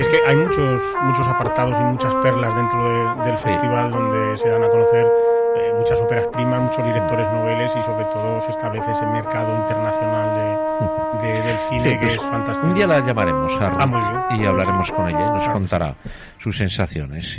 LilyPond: \new Staff \with { instrumentName = "trombone" } { \time 4/4 \tempo 4 = 123 ais'4 g'4 f'4 dis'8 d'8 | c'4 f'4. dis'8 d'4 | c'4 ais2.~ | ais4 dis'2.~ |
dis'2 d'4 dis'4~ | dis'1~ | dis'4 cis'2 c'4 | cis'8 f'8 fis'8 c'8 f'8 dis'8 d'4 | }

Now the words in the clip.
Es que hay muchos muchos apartados y muchas perlas dentro de- del Sí. festival donde se dan a conocer eh, muchas óperas primas, muchos directores noveles y sobre todo se establece ese mercado internacional de, de- del cine Sí, pues, que es fantástico. Un día la llamaremos a Ruth Ah, muy bien. y hablaremos con ella y nos Claro que contará sus sensaciones.